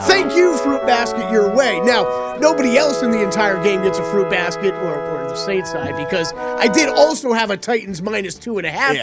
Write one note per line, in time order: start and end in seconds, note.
0.00 0.39 C#4
0.00 0.81 G#4
0.00 1.58 C#5
0.00 1.58 E5
0.39 0.78 B3
0.81 1.20 A3
0.81 2.39 F#4
1.20 1.59 F#3
1.58 2.37 B3
1.58 6.72 B4
1.58 2.39 D#5
2.37 6.32 E3
2.37 5.55 G#4
2.37 5.54 E5
5.54 6.34 E4
5.54 6.33 G#5
6.32 7.11 B3
6.32 7.13 D#4
6.32 7.13 F#5
6.76 7.13 A4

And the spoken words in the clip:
thank you, fruit basket, your way. Now, nobody else in the entire game gets a fruit basket or, or the Saints side because I did also have a Titans minus two and a half Yeah.